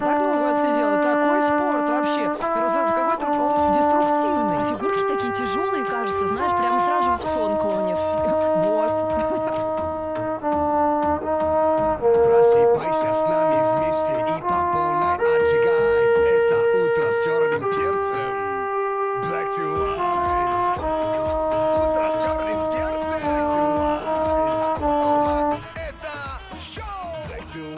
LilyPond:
\new Staff \with { instrumentName = "trombone" } { \time 4/4 \tempo 4 = 75 d'2. e'4 | d'2 g'2 | f'4 dis'2.~ | dis'4 d'4 dis'4 ais4 |
dis'2 f'4 ais'4~ | ais'2 g'2~ | g'4 f'4 dis'2~ | dis'4 d'4 dis'4 d'4 | }